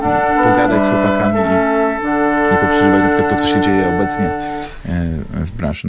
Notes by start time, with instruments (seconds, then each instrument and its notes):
0.00 bassoon D4, clarinet D4, oboe A4, flute F#5
0.36 bassoon B3
0.66 bassoon G3, oboe B4, flute E5
1.32 bassoon A3, clarinet C#4, oboe A4
1.99 bassoon D3, clarinet D4, flute F#5